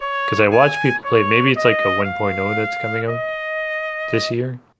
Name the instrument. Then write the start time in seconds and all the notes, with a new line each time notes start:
trumpet
0.00 C#5
0.50 G#5
1.03 C#5
1.55 D#5
2.04 F5
3.07 D#5